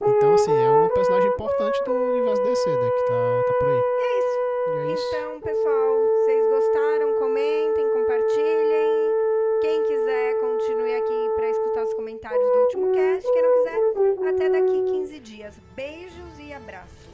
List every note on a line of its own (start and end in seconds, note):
0.01 0.47 G#4
0.47 0.90 A4
0.90 1.37 B4
1.44 1.86 C#5
1.86 5.41 B4
5.42 12.27 A4
12.30 12.73 B4
12.73 13.20 F#4
13.23 13.71 B4
13.73 13.95 A4
13.95 14.16 G4
14.16 15.11 F#4